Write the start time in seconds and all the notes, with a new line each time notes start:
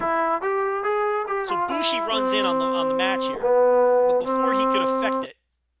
0.00 E4
0.41 G4
0.83 G#4
1.27 G4
1.48 F4
1.69 E4
2.11 C4
3.41 B3
4.23 C4